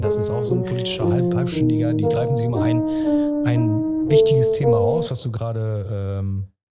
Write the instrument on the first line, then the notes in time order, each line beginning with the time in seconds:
tuba
0.01 G#3
0.49 F#3
1.01 F3
1.51 D#3
2.02 A#3
2.55 D#4
3.04 D4
3.55 D#4
4.09 A3
4.62 A#3